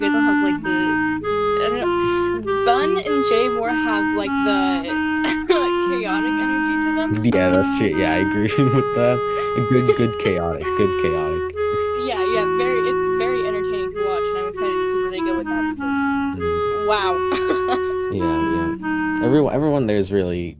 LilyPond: \new Staff \with { instrumentName = "clarinet" } { \time 4/4 \tempo 4 = 99 d'4 dis'4 gis'4 f'4 | g'4 gis'4 dis'4 cis'4 | dis'4 f'4 dis'2 | cis'4 dis'4 gis'2~ |
gis'4. fis'4. gis'4 | fis'2. gis'4 | fis'4 e'8 dis'8 cis'4 gis'4 | fis'2 e'4 dis'4 | }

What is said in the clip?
guys don't have like the. I don't know. Bun and Jay more have like the chaotic energy to them. yeah, that's true. Yeah, I agree with that. A good, good chaotic, good chaotic. Yeah, yeah, very. It's very entertaining to watch, and I'm excited to see where they go with that because Mm. wow. Yeah, yeah. Everyone, everyone there is really